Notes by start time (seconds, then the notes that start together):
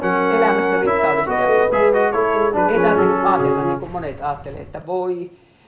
0.00 F#3 C#4 A#4 F#5
0.83 C#4 E4 E5
1.26 B3 F#4 B4 D#5
1.46 A3
1.71 G#3 G#4 E5
1.93 F#4 D#5
2.11 A3 E4 A4 C#5
2.33 G#3
2.52 F#3 D4 G#4 B4
2.74 F3 C#4
2.96 F#3 A4
3.18 F#4
3.38 C#3 G#4
3.60 F4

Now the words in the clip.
elämästä, rikkaudesta ja kunniasta. Ei tarvinnut ajatella niin kuin monet ajattelevat, että voi,